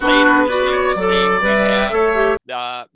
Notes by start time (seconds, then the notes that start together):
0.00 B3 D4 F#4 B4
0.46 F#4 B4 D5
0.71 C#5
0.95 F#3 A4 D5
1.41 G3 B4 E5
1.89 A3 A4 C#5
2.14 G4